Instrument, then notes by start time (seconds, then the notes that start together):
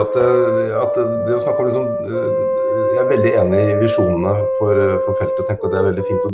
horn
0.00 C5
0.73 D5
2.12 C5
3.49 D5
4.19 C5
5.58 A4
5.96 B4